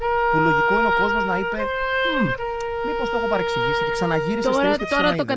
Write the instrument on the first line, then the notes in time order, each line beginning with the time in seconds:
oboe
0.00 A#4
1.57 C5
2.38 A#4
4.78 D#5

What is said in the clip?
που λογικό είναι ο κόσμος να είπε «Μμ, μήπως το έχω παρεξηγήσει και ξαναγύρισε στις Τώρα, ταινίες και τις τώρα το ξαναείδε».